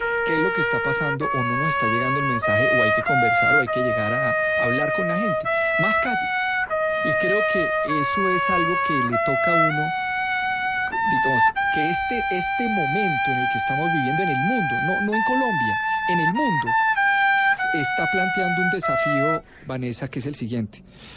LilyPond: \new Staff \with { instrumentName = "trumpet" } { \time 4/4 \tempo 4 = 99 ais'2 cis''2 | dis''4 f''4 dis''2~ | dis''4 e''4 fis''4 dis''4~ | dis''4 cis''2 e''4 |
fis''2 a''4 g''4~ | g''1~ | g''4 a''2 ais''8 a''8 | g''4 fis''2 e''4 | }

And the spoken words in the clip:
qué es lo que está pasando o no nos está llegando el mensaje o hay que conversar o hay que llegar a, hablar con la gente. Más calle. Y creo que eso es algo que le toca a uno, digamos, que este, este momento en el que estamos viviendo en el mundo, no, no en Colombia, en el mundo, está planteando un desafío, Vanessa, que es el siguiente.